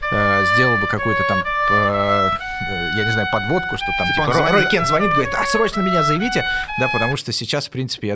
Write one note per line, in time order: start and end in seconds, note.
0.01 0.97 D5
0.97 1.44 C#5
1.44 1.92 D5
1.92 2.39 E5
2.39 3.80 F#5
3.80 4.27 G5
4.29 4.77 F#5
4.77 4.99 E5
4.99 5.23 D5
5.23 5.70 C#5
5.72 6.19 E5
6.19 6.66 F#5
6.67 7.15 G#5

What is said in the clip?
Э, сделал бы какую-то там, э, я не знаю, подводку, что там, типа, типа звонит... Рой Кен звонит, говорит, а, срочно меня заявите, да, потому что сейчас, в принципе, я